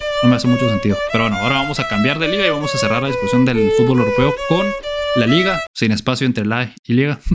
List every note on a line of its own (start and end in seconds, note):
0.00 0.43 D5
0.44 0.88 C#5
0.89 1.09 D5
1.09 1.31 E5
1.31 1.74 F5
1.76 2.19 E5
2.21 2.60 D5
2.60 3.04 C#5
3.05 3.49 B4
3.53 3.94 A4
3.94 4.36 B4
4.36 4.80 C#5
4.83 5.27 D5
5.27 5.67 E5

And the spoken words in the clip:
no me hace mucho sentido. Pero bueno, ahora vamos a cambiar de liga y vamos a cerrar la discusión del fútbol europeo con la liga, sin espacio entre la y liga,